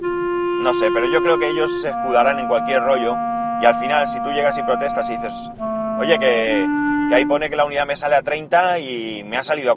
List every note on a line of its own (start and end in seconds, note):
0.00 1.85 F4
1.86 5.55 A#3
5.56 6.47 A3
6.47 7.39 D4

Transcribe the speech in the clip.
no sé, pero yo creo que ellos se escudarán en cualquier rollo y al final si tú llegas y protestas y dices, oye, que, que ahí pone que la unidad me sale a 30 y me ha salido a